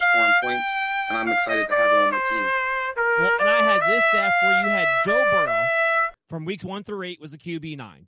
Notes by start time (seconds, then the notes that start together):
0.00 F5
0.41 G5
1.26 F5
1.48 D#5
1.70 D5
2.11 C5
2.96 A#4
3.39 D5
3.81 E5
4.23 F5
4.63 E5
5.06 D5
5.46 E5